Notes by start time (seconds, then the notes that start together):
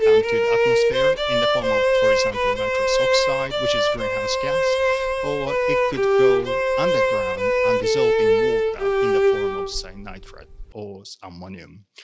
0.00 A4
0.23 A#4
0.92 C5
1.17 D5
1.62 C5
2.33 B4
2.55 C5
3.50 D5
3.97 C5
5.47 B4
5.96 G4
6.44 C5
7.37 B4
7.82 A4
8.78 G4